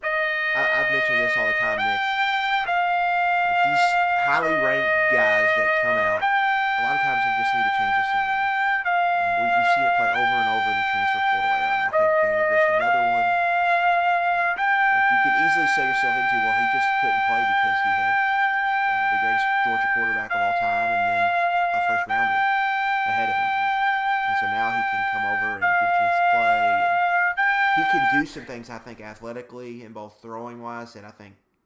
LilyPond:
\new Staff \with { instrumentName = "trumpet" } { \time 4/4 \tempo 4 = 68 dis''2 g''4 f''4~ | f''4 dis''2 g''4~ | g''2 f''4. g''8~ | g''4. dis''4 f''4.~ |
f''8 g''2.~ g''8~ | g''2. f''4~ | f''4 g''2.~ | g''4 f''2 g''4 | }